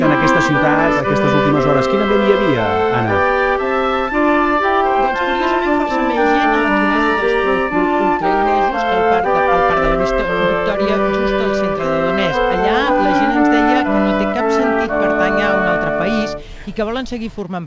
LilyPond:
<<
  \new Staff \with { instrumentName = "flute" } { \time 4/4 \tempo 4 = 117 c''4 d''2 e''4~ | e''4 fis''4 g''4 a''4~ | a''4 g''4 a''2 | g''8. ais''2~ ais''16 a''4 |
g''4 f''4 g''8 f''8 e''4 | d''2. e''4 | fis''4 g''4 fis''4 e''4~ | e''4 d''2. | }
  \new Staff \with { instrumentName = "oboe" } { \time 4/4 g'4. a'8 b'4 c''4~ | c''2 d''4 e''4 | d''4. c''4. d''4~ | d''1 |
ais'8 c''4. d''4. c''8~ | c''4 b'2 c''4~ | c''4 b'4 a'4 b'4 | a'8 g'8 fis'2. | }
  \new Staff \with { instrumentName = "clarinet" } { \time 4/4 e'4 d'4 g'2~ | g'4 a'4 g'2 | f'4 g'4 f'4. e'8 | d'2 g'4 f'4 |
g'4 a'4 g'2 | a'4 g'2. | a'4 d'2. | cis'4 a2. | }
  \new Staff \with { instrumentName = "bassoon" } { \time 4/4 c'4 b4 g4 c'4 | b4 a4 b4 c'4 | d'4 e'4 f'8 e'8 d'8 c'8 | ais8 a8 g8 a8 ais8 c'8 d'4 |
dis'4 a4 b4 c'4 | f4 g2 c'4 | b8 a8 b8 cis'8 d'4 g4 | a4 d2. | }
>>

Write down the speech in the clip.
en aquesta ciutat aquestes últimes hores. Quin ambient hi havia, Anna? Doncs curiosament força més gent a la trobada dels pro-ucraïnesos que al parc, de, al parc de la Victòria just al centre de Donetsk. Allà la gent ens deia que no té cap sentit pertànyer a un altre país i que volen seguir formant